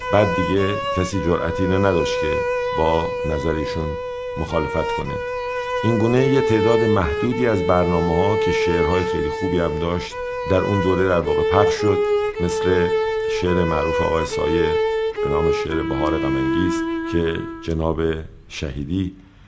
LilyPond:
\new Staff \with { instrumentName = "violin" } { \time 4/4 \tempo 4 = 107 b'4 cis''4 b'2~ | b'1 | ais'4 b'2 a'4~ | a'8 gis'8 a'2.~ |
a'2 b'2 | a'4 gis'4 a'2 | b'4. a'4. gis'4 | e'1 | }